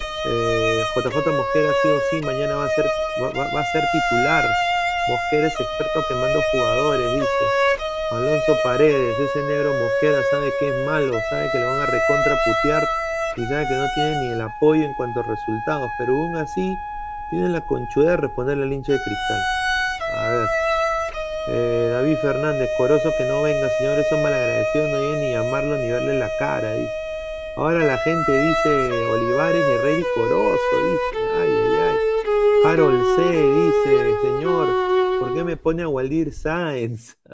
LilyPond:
\new Staff \with { instrumentName = "violin" } { \time 4/4 \tempo 4 = 54 dis''4 cis''4 dis''4 f''4~ | f''4 dis''4. cis''8 dis''4 | cis''2 e''2 | fis''4 gis''2.~ |
gis''4 fis''4 e''4 dis''4~ | dis''1~ | dis''4 e''4 cis''4 b'4 | a'4 gis'8 fis'8 gis'4 fis'4 | }